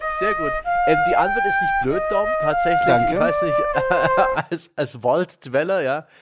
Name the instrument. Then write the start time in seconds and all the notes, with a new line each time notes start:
flute
0.00 D#5
0.63 F5
1.23 G5
1.89 D#5
2.51 F5
3.14 D5
3.73 C5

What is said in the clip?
Sehr gut. Ähm, die Antwort ist nicht blöd, Dom. Tatsächlich, Danke. ich weiß nicht, als, als Vault-Dweller, ja,